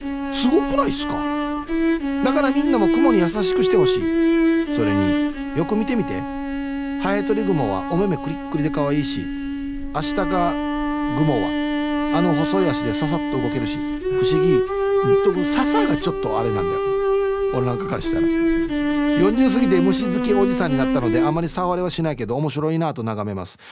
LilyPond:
\new Staff \with { instrumentName = "viola" } { \time 4/4 \tempo 4 = 90 cis'4. d'4 e'8 cis'4 | e'4 fis'4 e'4 d'4 | cis'1~ | cis'2. d'4~ |
d'1~ | d'4 fis'4 g'4 d'4 | g'2. e'4 | d'4 c'4 b4 c'8 e'8 | }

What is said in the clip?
すごくないっすか？だからみんなも雲に優しくしてほしい。それによく見てみて。ハエトリグモはお目目クリックリで可愛いしアシタカグモはあの細い足でささっと動けるし不思議、笹がちょっとあれなんだよ。俺なんかからしたら。40過ぎて虫好きおじさんになったのであまり触れはしないけど面白いなと眺めます。